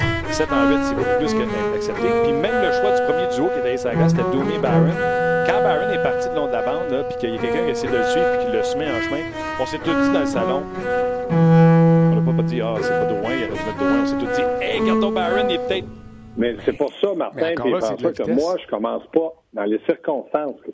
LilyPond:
\new Staff \with { instrumentName = "double bass" } { \time 4/4 \tempo 4 = 122 e'8 dis'8 cis'4 b8 a8 gis4 | ais4 b2. | e8 fis8 gis8 e8 b2~ | b2. ais4 |
b2 e'4 dis'4 | cis'4 fis4 b4 e4~ | e2 b4 e'8 dis'8 | cis'4 b4 a4 b4 | }